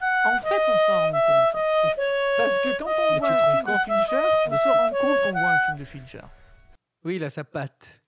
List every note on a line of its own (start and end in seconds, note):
0.00 0.42 F#5
0.42 1.12 D#5
1.12 1.53 E5
1.53 1.95 D#5
1.97 2.81 C#5
2.84 3.20 D#5
3.20 3.62 E5
3.65 3.86 F#5
3.88 4.07 E5
4.07 4.49 D#5
4.49 4.91 E5
4.91 5.33 C#5
5.33 5.75 F#5